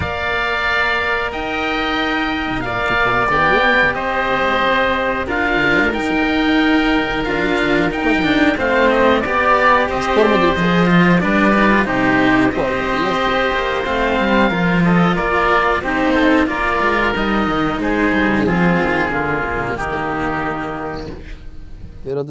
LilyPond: <<
  \new Staff \with { instrumentName = "oboe" } { \time 4/4 \tempo 4 = 91 f''2 g''2 | f''4 g''4 dis''2 | f''4 g''2 f''4 | g''4 f''8 dis''8 d''4 dis''8 d''8 |
dis''4 d''4 c''4 dis''4~ | dis''4 f''4. dis''8 d''4 | c''4 d''4 dis''4 c''4 | gis'2 g'2 | }
  \new Staff \with { instrumentName = "oboe" } { \time 4/4 d''2 dis''2 | d''2 c''2 | ais'1~ | ais'4 c''4 d''4 c''4~ |
c''4 b'4 g'4 c''4~ | c''2 ais'8 a'8 ais'4 | g'8 a'8 ais'2 gis'4 | c'4 f'4 dis'2 | }
  \new Staff \with { instrumentName = "cello" } { \time 4/4 ais'1~ | ais'4 g'2. | f'4 dis'2 f'4 | dis'8 d'8 c'4 g'2 |
gis'8 f'8 d'8 dis'16 f'16 dis'4 g'4~ | g'4 c'4 f'2 | dis'4 f'4 dis'2 | f'4 ais2. | }
  \new Staff \with { instrumentName = "cello" } { \time 4/4 ais2 dis'2 | ais4 b4 c'2 | d'4 dis'2 d'4 | dis'4 a4 b4 c'4 |
f4 g4 c4 c'4~ | c'8 ais8 a8 g8 f4 ais4 | c'4 ais8 gis8 g8 dis8 gis8 g8 | f8 dis8 d8 ais,8 dis2 | }
>>